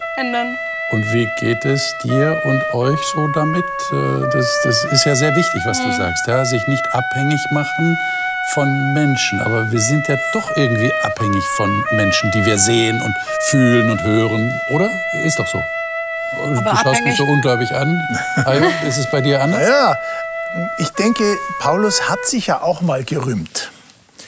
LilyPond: \new Staff \with { instrumentName = "trumpet" } { \time 4/4 \tempo 4 = 86 e''2. dis''4 | cis''2 d''4 e''4 | fis''4 e''4 fis''2~ | fis''2 e''4 dis''4 |
cis''4 dis''8 e''8 fis''4 dis''4 | e''1 | gis''4 fis''4. e''4.~ | e''2 cis''4 b'4 | }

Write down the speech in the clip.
ändern. Und wie geht es dir und euch so damit? Äh, das, das ist ja sehr wichtig, was mhm. du sagst. Ja? Sich nicht abhängig machen von Menschen. Aber wir sind ja doch irgendwie abhängig von Menschen, die wir sehen und fühlen und hören. Oder? Ist doch so. Aber du schaust mich so unglaublich an. Ayo, ist es bei dir anders? Ja, ich denke, Paulus hat sich ja auch mal gerühmt.